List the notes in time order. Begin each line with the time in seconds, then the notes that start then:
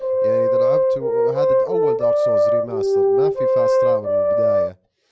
0.00 C5
1.01 A#4
1.34 C5
1.66 A4
1.99 D5
2.68 G4
3.35 C5
4.04 D5